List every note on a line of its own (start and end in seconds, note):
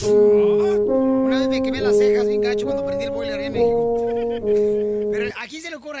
0.01 0.87 G#3
0.87 1.76 C4
1.79 2.64 G#3
2.64 3.52 C#4
3.54 4.41 A#3
4.41 5.29 G#3